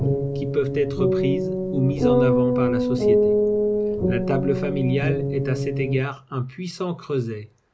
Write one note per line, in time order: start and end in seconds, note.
0.00 0.97 C#3
0.97 1.97 F#3
2.00 2.99 B3
2.99 3.99 G#3
4.00 5.00 F#3
5.00 6.00 C#3